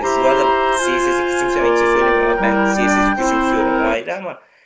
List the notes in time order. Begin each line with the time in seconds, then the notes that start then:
0.00 E4 G4 C5 A#5
0.78 F4 G#5
1.59 A#3 D5
1.99 G5
2.36 G3 E4 A#4
2.75 D4 D5
3.16 C4 E4 C5
3.57 A#4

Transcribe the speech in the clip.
Bu Kesinlikle. arada CSS'i küçümsemek için söylemiyorum ama ben CSS'i küçümsüyorum. O Evet. ayrı ama